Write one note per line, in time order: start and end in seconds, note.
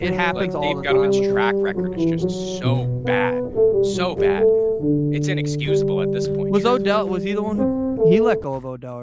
0.01 0.87 F#3
0.87 1.75 G3
1.76 1.96 F#3
1.96 2.18 E3
2.21 2.63 F#3
2.63 3.05 B2
3.05 3.48 B3
3.55 3.72 A3
3.72 3.93 G3
3.93 4.15 F#3
4.17 4.37 G3
4.37 4.80 A3
4.80 5.66 D3
5.66 7.52 G3
7.57 7.97 C4
7.97 8.41 A3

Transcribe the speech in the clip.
it Like, happens all Dave the time Gettleman's with him. track record is just so bad, so bad. It's inexcusable at this point. was truthfully. Odell? Was he the one who he let go of Odell?